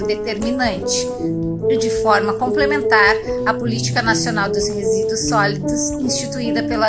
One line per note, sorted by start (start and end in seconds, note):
0.00 0.40 G#3
0.40 0.80 C#4
0.81 1.19 B3
1.19 1.59 E3
1.60 2.41 A3
2.44 2.81 G#3
2.81 3.21 A3
3.24 3.63 B3
3.63 4.04 B2
4.05 4.43 E3
4.43 4.81 G#3
4.81 5.19 A3
5.19 5.60 D3
5.63 6.03 D4
6.05 6.43 C#4
6.43 6.83 D4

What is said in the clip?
determinante e de forma complementar à Política Nacional dos Resíduos Sólidos, instituída pela